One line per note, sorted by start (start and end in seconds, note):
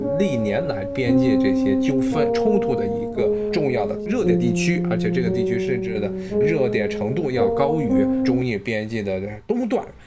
0.00 1.05 C#4
1.06 2.11 C4
2.11 3.15 A#3
3.15 4.20 G#3
4.23 5.24 F3
5.24 6.30 F#3
6.30 7.35 G#3
7.36 7.89 A#3
7.89 8.41 C4